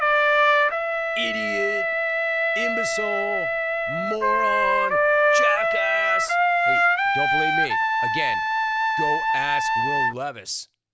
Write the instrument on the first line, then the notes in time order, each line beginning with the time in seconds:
trumpet
0.00 D5
0.70 E5
4.20 C5
4.90 D5
5.57 E5
6.28 F5
6.97 G5
7.69 A5